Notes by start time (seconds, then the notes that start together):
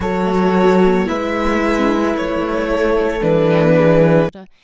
0.00 F#3 F#4 A4 C#5
1.05 G#3 E4 B4 E5
2.14 A3 C#5
2.70 A4
3.20 E3 D4 B4
3.76 G#4